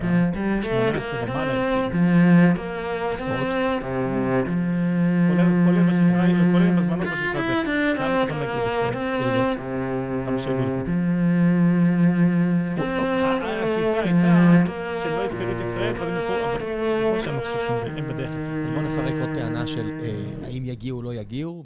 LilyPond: \new Staff \with { instrumentName = "cello" } { \time 4/4 \tempo 4 = 94 f8 g8 a8 ais8 c'4 f4 | ais4 c'4 c4 f4~ | f2. f'8 e'8 | d'8 c'8 ais4 c'4 c4~ |
c4 f2. | c'4 a4 f4 ais4 | ais,4 ais4 a4 ais4 | dis1 | }